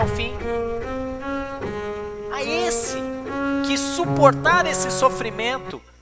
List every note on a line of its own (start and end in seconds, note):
0.00 0.40 G#3
0.41 0.82 A#3
0.83 1.21 C4
1.21 1.61 C#4
1.63 2.44 G#3
2.44 2.85 A#3
2.86 3.27 C4
3.28 4.04 C#4
4.04 4.45 C#3
4.49 5.71 F#3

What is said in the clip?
o fim, a esse que suportar esse sofrimento,